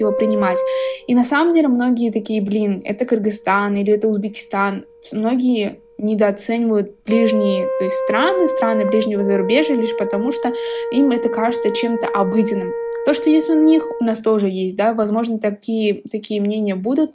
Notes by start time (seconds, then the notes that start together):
0.00 C5
0.99 A#4
7.08 C5
9.14 A#4